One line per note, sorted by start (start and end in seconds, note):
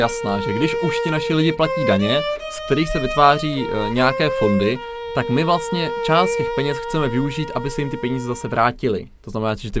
0.00 1.58 A#4
1.61 1.99 C5
1.99 2.38 D5
2.39 3.56 D#5
3.56 3.95 A#4
3.95 4.74 C5
4.74 8.68 A#4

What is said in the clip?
jasná, že když už ti naši lidi platí daně, z kterých se vytváří uh, nějaké fondy, tak my vlastně část těch peněz chceme využít, aby se jim ty peníze zase vrátily. To znamená, že ty